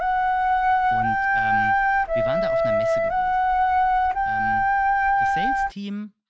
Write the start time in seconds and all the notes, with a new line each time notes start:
0.00 F#5
1.02 G5
2.07 E5
3.09 F#5
4.14 G5